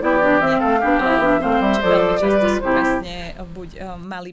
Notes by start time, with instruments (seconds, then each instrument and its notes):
0.00 bassoon B3, clarinet E4, oboe G4, flute D5
0.21 clarinet D4
0.40 clarinet C4, bassoon C4, flute E5
0.59 bassoon A3, oboe A4, flute F5
0.80 bassoon B3, clarinet D4, oboe G4
0.99 bassoon C4, flute E5
1.05 clarinet E4
1.18 bassoon B3, clarinet D4
1.39 bassoon A3, clarinet C4, oboe C5, flute F5
1.60 bassoon G3, flute E5
1.81 bassoon F3, clarinet A4, flute D5
2.20 bassoon G3, clarinet G4, oboe B4
2.40 clarinet F4
2.59 bassoon C3, clarinet E4, oboe G4, flute C5